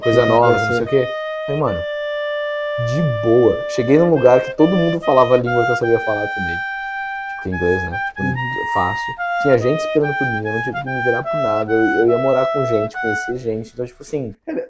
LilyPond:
\new Staff \with { instrumentName = "clarinet" } { \time 4/4 \tempo 4 = 144 dis''4 f''4 dis''2 | d''1~ | d''2 c''4 d''4 | dis''4 f''4 g''2~ |
g''2 gis''4 g''8 gis''8 | ais''2 f''4 dis''4 | g''4 gis''8. f''16 g''4 e''4 | fis''4 e''2 fis''4 | }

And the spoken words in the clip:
coisa nova, não sei o quê. Falei, mano, de boa. Cheguei num lugar que todo mundo falava a língua que eu sabia falar também. Tipo, que é inglês, né? Tipo, Uhum. fácil. Tinha gente esperando por mim, eu não tive que me virar por nada. Eu ia morar com gente, conhecia gente. Então, tipo assim,